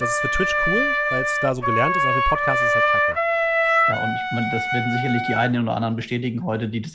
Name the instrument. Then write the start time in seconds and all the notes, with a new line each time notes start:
trumpet
0.00 D5
1.61 C#5
2.34 D5
3.15 E5
3.93 F#5